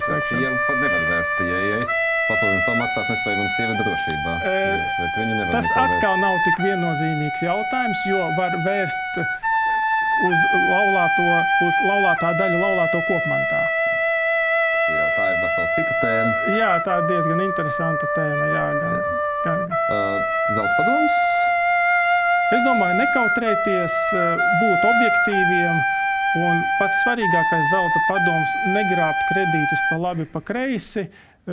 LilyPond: \new Staff \with { instrumentName = "trumpet" } { \time 4/4 \tempo 4 = 64 d''2 e''4 fis''4 | g''2 a''4 fis''4~ | fis''2 a''4 g''4~ | g''4 e''2.~ |
e''2 d''2~ | d''4 e''4 f''2~ | f''4 e''4 f''4 g''4~ | g''4 a''4 g''2 | }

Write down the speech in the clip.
Sieva pat nevar vērst. Ja, ja es pasludinu savu maksātnespēju, man sieva ir drošībā. E, Tas atkal nav tik viennozīmīgs jautājums, jo var vērst uz, laulāto, uz laulātā daļu laulāto kopmantā. Jā, tā ir vesela cita tēma. Jā, tā ir diezgan interesanta tēma. Jā, gan, jā. Gan, gan. Uh, zelta padoms. Es domāju, nekautrēties, būt objektīviem. Un pats svarīgākais zelta padoms- negrābt kredītus pa labi, pa kreisi,